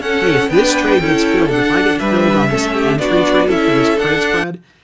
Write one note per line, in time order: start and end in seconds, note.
0.00 0.48 C#4
0.00 0.50 C#4
0.00 0.50 A4
0.00 0.49 F#5
0.48 0.97 B3
0.48 1.00 D4
0.48 1.00 B4
0.48 1.48 G5
1.00 1.49 C#4
1.00 1.50 E4
1.00 1.99 A4
1.49 1.98 D4
1.49 2.48 D4
1.49 1.99 F#5
1.99 2.49 G3
1.99 2.48 B4
1.99 2.97 E5
2.48 2.99 A3
2.48 2.97 C#4
2.48 2.73 A4
2.73 2.98 G4
2.97 3.48 B3
2.97 3.47 D4
2.97 3.47 F#4
2.97 3.47 D5
3.47 3.98 C#4
3.47 3.97 E4
3.47 4.44 A4
3.47 3.99 E5
3.98 4.44 D4
3.98 4.44 F#5